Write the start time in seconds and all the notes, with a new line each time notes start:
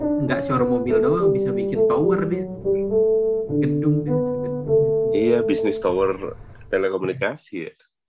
0.00 D4
0.27 C#4
0.57 B3
0.88 A3
1.18 G3
1.75 A3
2.02 G3
2.30 F#3
2.64 G3
2.89 A3
3.48 D3
4.07 B3
4.67 A3